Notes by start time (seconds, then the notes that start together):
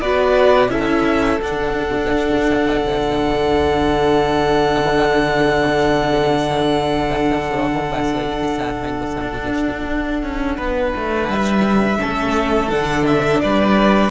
0.00 B3 F#4 B4 D5
0.68 C#4 E4 A4 E5
1.41 D4 F#5
2.83 D3
9.21 D4
10.22 C#4
10.56 B3 B4
10.95 A3
11.28 G3 E5
11.99 A3 C#4 A4
12.69 D3 D4 F#5
13.06 E5
13.40 G3 B4 D5